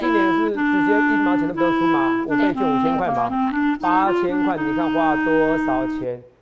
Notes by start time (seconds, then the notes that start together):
0.00 E4
0.54 D4
1.54 E4
2.27 D4
2.53 C4
3.04 A#3
3.29 C4
3.51 D4
3.80 D#4
4.04 F4
4.28 D4
4.54 D#4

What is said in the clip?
今年是直接一毛钱都不用出嘛，五倍券五千块嘛，八千块，你看花了多少钱？